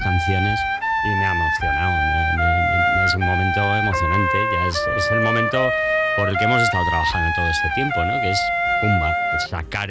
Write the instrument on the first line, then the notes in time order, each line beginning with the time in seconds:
trumpet
0.00 G5
0.81 A5
1.60 G5
2.37 F5
3.20 G5
3.92 C5
4.74 D5
5.52 D#5
6.33 F5
6.72 A#5
7.12 G#5
7.70 G5
7.90 F5